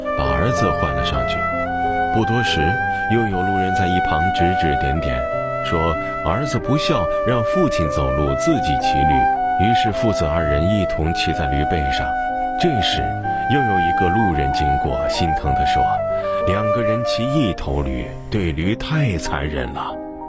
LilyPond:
\new Staff \with { instrumentName = "flute" } { \time 4/4 \tempo 4 = 109 d''2 e''4 fis''4 | g''2 fis''2~ | fis''4 e''2. | d''2. e''8 fis''8 |
g''4 fis''4 e''2 | fis''1 | g''2 fis''4 e''8 fis''16 g''16 | fis''4 e''8 d''2~ d''8 | }